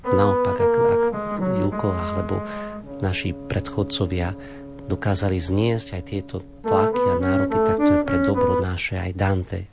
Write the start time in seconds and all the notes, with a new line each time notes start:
0.04 B3
0.58 A#3
1.11 G#3
1.39 F#3
1.70 G#3
2.82 C#3
6.63 A3
6.91 B3
7.19 C#4
7.49 A3
7.77 D4
8.04 C#4
8.33 B3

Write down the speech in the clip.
Naopak, ak, ak Jukl alebo naši predchodcovia dokázali zniesť aj tieto tlaky a nároky, tak to je pre dobro naše aj Dante.